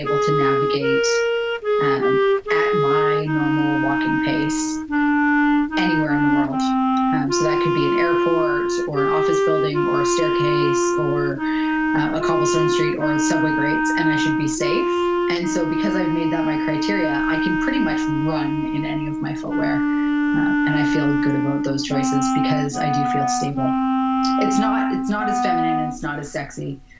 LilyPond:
\new Staff \with { instrumentName = "clarinet" } { \time 4/4 \tempo 4 = 74 gis'4 ais'4 gis'8 g'8 gis'4 | dis'2 d'4 dis'8 d'8 | c'4 f'2 g'4 | f'2 dis'4 f'4 |
dis'2 f'4 dis'4~ | dis'1 | d'2. c'4 | b4 c'2 b4 | }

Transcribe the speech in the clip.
able to navigate um, at my normal walking pace anywhere in the world. Um, so that could be an airport or an office building or a staircase or uh, a cobblestone street or subway grates, and I should be safe. And so, because I've made that my criteria, I can pretty much run in any of my footwear. Uh, and I feel good about those choices because I do feel stable. It's not it's not as feminine and it's not as sexy,